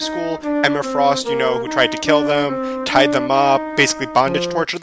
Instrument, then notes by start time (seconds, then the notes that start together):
bassoon
0.00 D#4
0.42 D4
0.81 C4
1.24 A#3
1.65 D#4
2.05 D4
2.47 C4
2.90 D4
3.30 D#4
4.25 F3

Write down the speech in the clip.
school. Emma Frost, you know, who tried to kill them, tied them up, basically bondage tortured